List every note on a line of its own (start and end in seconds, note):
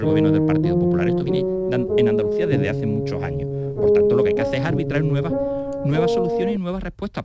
0.02 0.62 D#3
0.62 1.25 F3
1.27 1.88 F#3
1.88 2.50 G#3
2.51 3.76 C#3
3.76 4.36 G#3
4.36 4.67 C#4
4.68 5.29 C#3
5.29 5.91 C#4
5.93 6.55 A#3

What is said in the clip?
el gobierno del Partido Popular, esto viene en Andalucía desde hace muchos años. Por tanto, lo que hay que hacer es arbitrar nuevas, nuevas soluciones y nuevas respuestas.